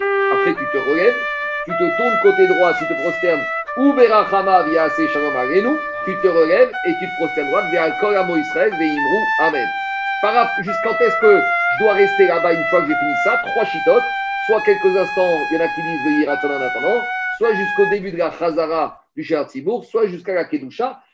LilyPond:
\new Staff \with { instrumentName = "trumpet" } { \time 4/4 \tempo 4 = 107 g'4 d''2 e''4 | fis''4 e''4. d''4.~ | d''1 | fis''2.~ fis''8 g''8 |
a''4 g''2 e''4 | f''4 g''4 e''4 f''4 | g''2 gis''2~ | gis''4 fis''2 gis''4 | }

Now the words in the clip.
Après, tu te relèves, tu te tournes côté droit, tu te prosternes Uberachama via Ase Shalom tu te relèves et tu te prosternes droite via Kol Amo Israël Veimru Amen. Jusqu'à est-ce que je dois rester là-bas une fois que j'ai fini ça? Trois chitotes, soit quelques instants, il y en a qui disent le Yiraton en attendant, soit jusqu'au début de la Chazara du Shérat Tzibour, soit jusqu'à la Kedusha.